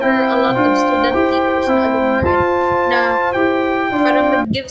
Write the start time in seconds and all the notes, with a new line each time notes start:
0.00 C4 E4 C5 G5
0.55 D4 F4
1.13 E4 G4
1.66 C4 E4
2.23 F4 A5
3.32 E4 G4 G5
3.91 D4 F4 D5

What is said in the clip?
were a lot of Mm. student leaders na alumni na parang nag-give